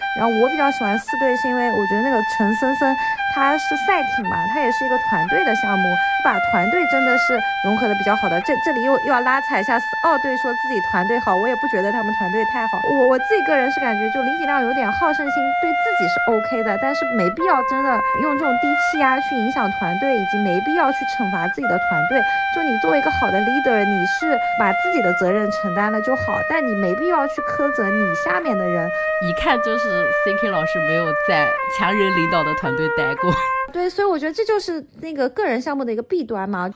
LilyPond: \new Staff \with { instrumentName = "trumpet" } { \time 4/4 \tempo 4 = 57 g''4 a''2 g''4 | a''4 g''4 f''4 g''4 | a''1~ | a''8 g''2 f''4 e''8~ |
e''8 c''4 f''8 g''2~ | g''8 f''8 g''2 f''4 | dis''2 d''4 dis''4 | d''4 dis''8 d''8 c''4 ais'8 c''8 | }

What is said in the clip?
然后我比较喜欢四队，是因为我觉得那个陈森森他是赛艇嘛，他也是一个团队的项目，把团队真的是融合的比较好的。这这里又又要拉踩一下四二队。说自己团队好，我也不觉得他们团队太好。我我自己个人是感觉，就李景亮有点好胜心，对自己是 OK 的，但是没必要真的用这种低气压去影响团队，以及没必要去惩罚自己的团队。就你作为一个好的 leader，你是把自己的责任承担了就好，但你没必要去苛责你下面的人。一看就是 CK 老师没有在强人领导的团队待过。对，所以我觉得这就是那个个人项目的一个弊端嘛。